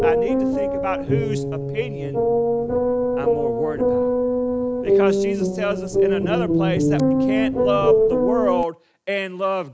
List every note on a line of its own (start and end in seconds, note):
0.00 0.27 A#3
0.27 0.52 C4
0.52 1.06 C#4
1.08 2.14 C#3
2.14 2.68 A#3
2.69 3.23 B3
3.23 3.77 A#3
3.78 4.85 B3
4.85 5.38 G3
5.38 5.92 F#3
5.93 6.20 G3
6.22 6.46 F3
6.46 6.73 E3
6.75 6.98 D3
6.98 7.52 C4
7.55 7.82 B3
7.82 8.09 A3
8.10 8.63 B3